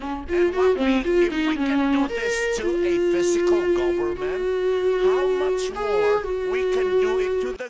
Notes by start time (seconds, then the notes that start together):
0.00 C#4
0.28 F4
0.52 F#4
0.75 C4
1.04 F4
1.30 D#4
1.56 C#4
2.09 A#4
2.62 F4
4.15 F#4
5.75 G#4
6.23 F#4